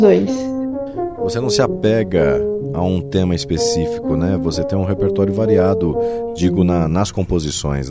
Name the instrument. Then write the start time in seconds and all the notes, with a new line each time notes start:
tuba
0.00 A#3
0.25 C4
0.72 C#4
0.97 F4
1.17 A#3
1.40 G#3
1.66 F#3
2.14 G#3
2.60 C#3
3.56 A#3
4.03 C4
4.53 C#4
4.97 G3
5.44 A3
5.93 A#3
6.40 F3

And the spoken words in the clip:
dois. Você não se apega a um tema específico, né? Você tem um repertório variado, digo, na, nas composições,